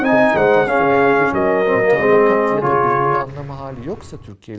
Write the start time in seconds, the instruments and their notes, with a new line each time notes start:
0.00 tuba C4, trombone D#4, horn D#5, trumpet G#5
0.34 tuba G#3, horn C5, trumpet F#5
0.66 tuba C#4, trombone C#4, horn G#4, trumpet F5
1.32 tuba F#3, horn A#4, trumpet D#5
1.65 trombone C4
1.81 trombone A#3
1.95 tuba G#3, trombone C4, horn G#4
2.60 tuba C#3, trombone F4, trumpet C#5